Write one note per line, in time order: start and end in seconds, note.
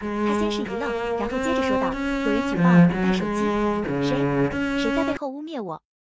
0.01 0.65 G#3
0.67 1.30 A#3
1.30 1.92 C4
1.92 2.57 C#4
2.57 2.89 F3
2.92 3.19 F#3
3.19 3.83 G#3
3.87 4.51 C#3
4.51 5.16 C#4